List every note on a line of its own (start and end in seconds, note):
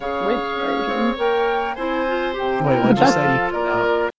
0.00 0.56 C#3
0.00 1.17 G#4
0.00 1.75 C#5
0.00 1.15 F5
0.56 0.85 C#4
0.88 1.18 C4
1.17 1.76 A#3
1.17 1.76 A#4
1.17 1.75 G5
1.75 2.36 C4
1.75 2.07 E4
1.75 2.63 C5
1.75 2.33 G#5
2.07 2.32 F4
2.32 2.62 G4
2.32 2.91 G5
2.39 2.96 C3
2.65 2.94 E4
2.65 2.94 A#4
2.91 3.53 F3
2.91 4.10 F4
2.91 3.52 A4
2.91 3.49 F5
3.51 4.10 A#3
3.51 4.10 A#4
3.51 4.10 D5